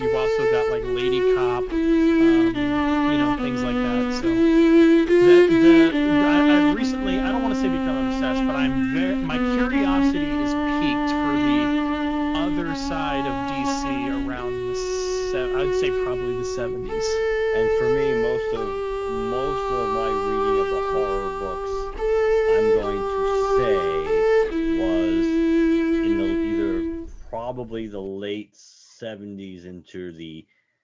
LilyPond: \new Staff \with { instrumentName = "viola" } { \time 4/4 \tempo 4 = 71 a'4 fis'4 e'4 d'4 | b4 e'4 f'8 e'8 d'4 | c'2. b8 cis'8 | d'2. cis'4~ |
cis'4 fis'2. | a'2 g'2~ | g'2 a'4 g'4~ | g'8 a'8 e'2. | }